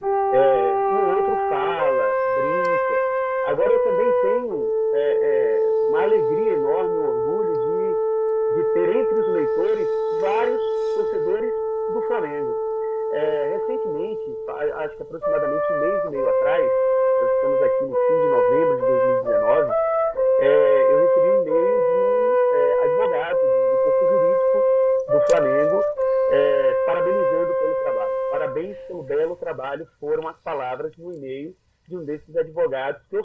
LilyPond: \new Staff \with { instrumentName = "horn" } { \time 4/4 \tempo 4 = 67 g'2 c''2 | b'4 a'2.~ | a'1~ | a'1~ |
a'4 d''4 c''2 | b'4 c''8 d''8 e''8 c''4. | b'2 c''2 | d''4 c''2. | }